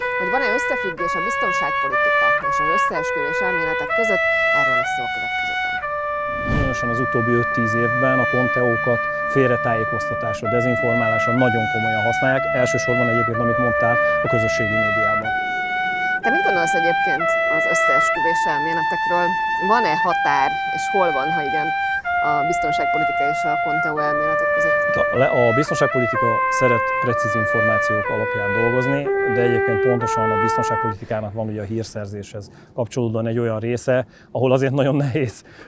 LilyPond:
\new Staff \with { instrumentName = "trumpet" } { \time 4/4 \tempo 4 = 62 b'4 cis''4 d''8 cis''8 b'4 | e''4 fis''4 d''2~ | d''2~ d''8. e''4 fis''16~ | fis''8. e''4 d''4 e''4 fis''16~ |
fis''8. g''4 e''4 a''4~ a''16~ | a''8. g''2 f''4~ f''16~ | f''8. d''4~ d''16 e''8 d''16 e''16 c''4 | d''4 b'4 g'4 a'4 | }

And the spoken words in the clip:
Hogy van-e összefüggés a biztonságpolitika és az összeesküvés elméletek között, erről lesz szó a következőben. Különösen az utóbbi 5-10 évben a konteókat félretájékoztatásra, dezinformálásra nagyon komolyan használják, elsősorban egyébként, amit mondtál, a közösségi médiában. Te mit gondolsz egyébként az összeesküvés elméletekről? Van-e határ, és hol van, ha igen, a biztonságpolitika és a Conteo elméletek között? A, a biztonságpolitika szeret precíz információk alapján dolgozni, de egyébként pontosan a biztonságpolitikának van ugye a hírszerzéshez kapcsolódóan egy olyan része, ahol azért nagyon nehéz